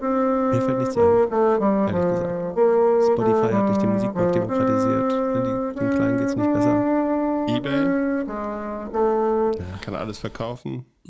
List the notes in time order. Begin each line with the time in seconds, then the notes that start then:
0.00 C4
0.95 A#3
1.30 A3
1.59 G3
1.91 F3
2.54 A#3
3.18 A3
3.50 G3
4.14 F3
4.47 C4
5.74 C#4
6.36 D4
7.62 C#4
8.26 G#3
8.92 A3